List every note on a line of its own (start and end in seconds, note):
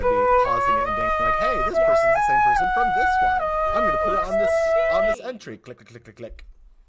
0.01 0.44 B4
0.44 0.85 C#5
0.85 1.71 D#5
1.73 2.15 E5
2.15 2.57 G#5
2.57 3.39 F#5
3.39 4.25 D#5
4.29 5.14 E5